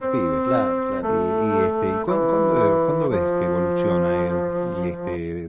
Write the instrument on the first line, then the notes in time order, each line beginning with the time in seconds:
bassoon
0.00 C4
1.02 A3
2.06 E3
3.09 F3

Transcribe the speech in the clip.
un pibe? Claro, claro. Y, este, ¿y cuándo, cuándo, ves que evoluciona él este,